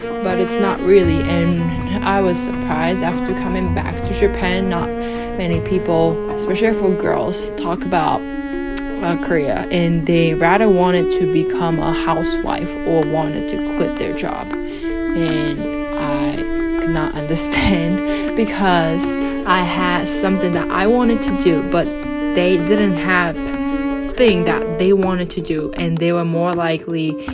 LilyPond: \new Staff \with { instrumentName = "viola" } { \time 4/4 \tempo 4 = 77 ais4 cis'4 b2~ | b4 ais2 gis4~ | gis2 cis'2~ | cis'4 fis'2 e'4 |
d'2. e'4 | d'4 e'4 d'2 | cis'4 d'2 cis'4 | d'2 cis'4 a4 | }